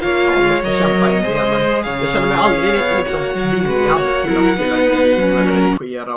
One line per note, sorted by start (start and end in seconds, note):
0.00 0.33 A#3
0.00 0.61 F4
0.00 1.22 C#5
0.00 0.62 F5
0.34 0.62 G#3
0.62 1.23 F#3
0.62 1.22 A#4
0.62 1.82 D#5
1.22 1.86 G#3
1.22 3.04 G#4
1.22 1.83 C5
1.82 2.44 C#3
1.82 3.66 C#5
1.82 3.04 F5
2.44 2.73 C#4
2.73 3.04 B3
3.05 3.34 A#3
3.05 4.26 F#4
3.05 5.77 F#5
3.34 3.64 F#3
3.66 3.96 G#3
3.66 3.96 B4
3.96 4.27 A#3
3.96 4.27 C#5
4.26 4.56 F#3
4.26 4.56 E4
4.26 4.56 A#4
4.56 5.16 B3
4.56 5.17 D#4
4.56 5.46 B4
5.16 5.77 F#3
5.16 5.77 C#4
5.46 5.77 A#4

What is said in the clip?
ja, måste kämpa ännu mer. Men jag känner mig aldrig liksom tvingad till att spela in en video eller redigera